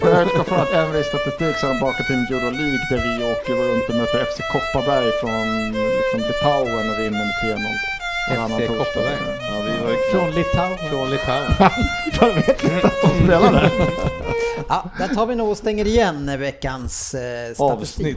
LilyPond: \new Staff \with { instrumentName = "violin" } { \time 4/4 \tempo 4 = 131 a'8 b'8 cis''4 d''4 e''4 | fis''4 e''8 fis''4 e''8 d''8 c''8~ | c''8 d''4 e''4 d''4 e''8~ | e''8 c''4 d''4 e''4 f''8~ |
f''8 g''4 f''4 d''4.~ | d''8 dis''4 c''4 cis''4 dis''8~ | dis''4. f''4 dis''4 cis''8~ | cis''4 c''2 ais'4 | }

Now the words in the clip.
Jag utgår från att Emre i statistik så har de bakat till Euroleague där vi åker runt och möter FC Kopparberg från liksom Litauen och vinner med 3-0. FC. Kopparberg. Ja, vi var Från. Litauen. Från Litauen. Jag vet inte att de spelar där. Ja, där tar vi nog och stänger igen veckans eh, statistik.